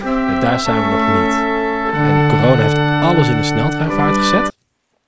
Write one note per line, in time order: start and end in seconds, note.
0.00 0.64 C4
0.00 0.65 C4
0.00 0.64 G4
0.00 1.93 E5
0.64 1.93 A3
0.64 1.93 C#4
0.64 3.87 A4
1.93 3.86 D3
1.93 4.50 D4
1.93 3.87 F#5
3.87 4.50 G3
3.87 4.50 B4
3.87 4.50 D5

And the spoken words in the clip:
Ja, daar zijn we nog niet. En corona heeft alles in een sneltreinvaart gezet.